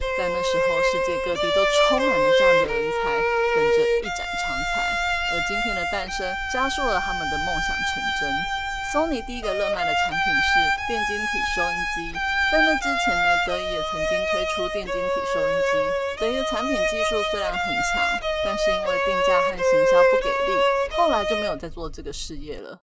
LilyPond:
\new Staff \with { instrumentName = "violin" } { \time 4/4 \tempo 4 = 89 c''2 d''4 c''4 | ais'2 f''2~ | f''4 g''2.~ | g''2 dis''8 f''8 g''4 |
gis''2 g''4 f''4 | dis''2 cis''2 | dis''2 f''4 dis''4 | cis''4 c''4 cis''4 dis''4 | }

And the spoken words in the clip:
在那时候，世界各地都充满了这样的人才，等着一展长才。而晶片的诞生，加速了他们的梦想成真。Sony 第一个热卖的产品是电晶体收音机。在那之前呢，德仪也曾经推出电晶体收音机。德仪的产品技术虽然很强。但是因为定价和行销不给力，后来就没有再做这个事业了。